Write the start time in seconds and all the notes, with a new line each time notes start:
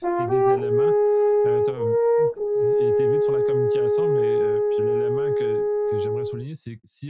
0.02 F4
0.28 G4
0.58 G#4
1.76 A#4
2.37 G#4